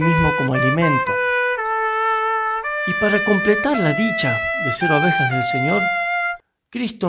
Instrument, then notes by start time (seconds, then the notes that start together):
trumpet
0.00 B4
0.53 D5
0.81 C5
1.05 B4
1.57 A4
2.63 D5
3.72 E5
4.80 G5
5.30 F5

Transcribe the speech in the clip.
mismo como alimento. Y para completar la dicha de ser ovejas del Señor, Cristo